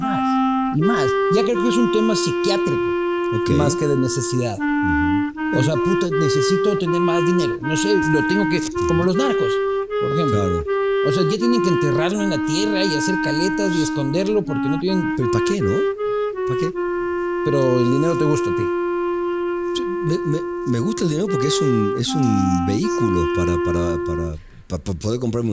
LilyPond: \new Staff \with { instrumentName = "clarinet" } { \time 4/4 \tempo 4 = 79 c'4 g'4 f'2~ | f'2 d'4 dis'8 f'8 | g'4 f'4 dis'4. f'8 | g'4 gis'4 g'4 f'4 |
dis'2. cis'8 dis'8 | f'8 g'8 gis'8 fis'8 f'2~ | f'1 | g'4 c'4 f'2 | }